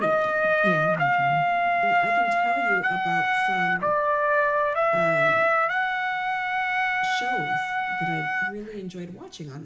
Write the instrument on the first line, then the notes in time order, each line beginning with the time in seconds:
trumpet
0.00 D#5
0.99 F5
2.82 F#5
3.81 D5
4.75 E5
5.68 F#5